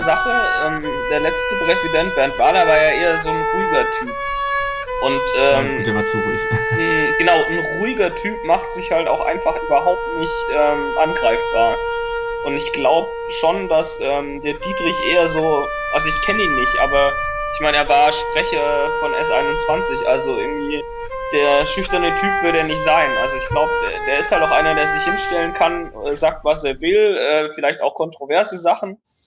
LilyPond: \new Staff \with { instrumentName = "oboe" } { \time 4/4 \tempo 4 = 74 fis'4 b'2 a'8 gis'8 | a'4 cis''4 b'4 a'4~ | a'2 ais'2~ | ais'1~ |
ais'2 c''4 d''4~ | d''2 ais'2~ | ais'2 c''4 g'4 | c''4 ais'8 gis'8 g'2 | }